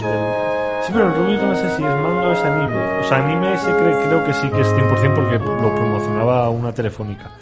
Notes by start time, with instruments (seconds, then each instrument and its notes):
0.00 tuba G#3, trombone D#4, horn C5, trumpet G#5
0.91 tuba A#3, trombone C#4, horn A#4, trumpet F#5
1.36 tuba C4, trombone D#4
1.77 tuba C#4, trombone F4, horn G#4, trumpet F5
2.26 trombone D#4
2.68 tuba F#3, trombone C#4, horn A#4, trumpet D#5
3.18 trumpet F5
3.41 trumpet F#5
3.60 tuba G#3, horn G#4, trumpet F5
4.50 tuba G#2, trombone C4, trumpet D#5
4.92 horn F#4
5.39 tuba C#3, trombone G#3, horn F4, trumpet C#5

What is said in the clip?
el del- Sí, pero el Rubius no sé si es manga o es anime. O sea, anime ese cre- creo que sí que es 100% porque lo promocionaba una telefónica.